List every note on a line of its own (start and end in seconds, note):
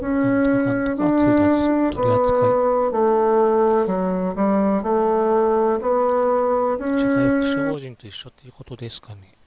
0.00 0.97 C#4
0.97 1.94 D4
1.95 2.91 B3
2.91 3.86 A3
3.86 4.35 F#3
4.35 4.83 G3
4.83 5.79 A3
5.81 6.77 B3
6.78 7.74 C#4